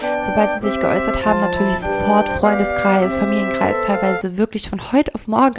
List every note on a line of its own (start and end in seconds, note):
0.00 0.60 B3
0.00 0.60 D4
0.00 0.61 D5
0.00 0.61 G5
0.61 1.22 C4
0.61 1.21 G4
0.61 1.82 C5
0.61 1.21 E5
1.21 1.83 F3
1.21 1.51 F4
1.21 1.81 A5
1.52 1.80 E4
1.80 2.40 G3
1.80 2.40 D4
1.80 2.26 B4
1.80 2.41 G5
2.26 2.41 C5
2.40 3.00 B3
2.40 3.60 G4
2.40 3.01 D5
2.40 3.00 F5
3.00 3.63 C4
3.00 4.21 C5
3.00 3.90 E5
3.60 3.91 B3
3.60 4.20 A4
3.91 4.21 A3
3.91 4.21 F5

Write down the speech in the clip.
sobald sie sich geäußert haben, natürlich sofort Freundeskreis, Familienkreis teilweise wirklich von heute auf morgen